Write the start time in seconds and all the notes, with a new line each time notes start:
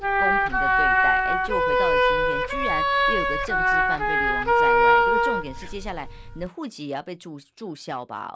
0.00 G4
0.51 F#4
1.49 B4
2.49 C#5
3.48 F#4
3.99 G#4
4.46 A#4